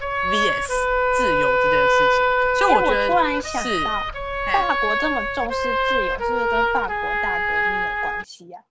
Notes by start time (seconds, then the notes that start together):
0.00 C#5
0.68 B4
3.43 D#5
4.14 C#5
5.49 C5
6.19 A#4
6.88 G#4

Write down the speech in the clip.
vs。自由这件事情，所以我觉得突然想到，法国这么重视自由，是不是跟法国大革命有关系呀？